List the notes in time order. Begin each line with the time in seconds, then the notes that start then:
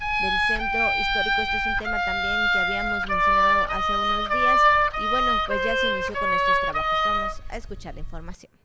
0.00 G#5
0.59 G5
1.84 F5
3.08 D5
3.68 D#5
4.29 D5
4.92 D#5
5.49 C5
6.13 C#5
6.73 D#5